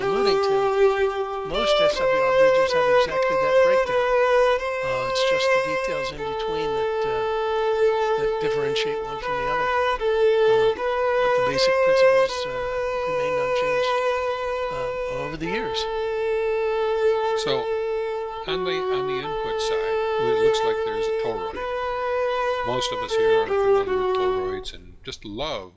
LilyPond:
\new Staff \with { instrumentName = "violin" } { \time 4/4 \tempo 4 = 78 g'2 d''8 c''4 b'8 | c''4 b'4 c''2 | a'1 | b'4 a'4 b'4 c''4 |
b'1 | a'1 | fis'4 a'2. | b'2 a'8 g'8 fis'4 | }